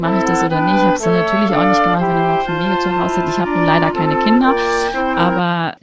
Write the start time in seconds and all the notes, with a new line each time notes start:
0.00 C4 E4 A4 E5
0.24 F#5
0.48 B3 D4 B4 G5
0.98 A3 A4 C#5 E5
1.48 D4 D5 F5
1.98 E4 G4 C5 G5
2.45 F4 A5
2.96 E4
3.43 D4 D5 A#5
3.93 C4 A4 A5
4.41 A#3 D5 G5
4.92 C4 E4 C5
5.17 A#4